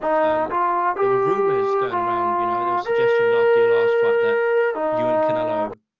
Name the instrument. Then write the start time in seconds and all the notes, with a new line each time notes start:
trombone
0.02 D#4
0.50 F4
0.96 G4
1.91 F4
2.85 A#4
4.74 D#4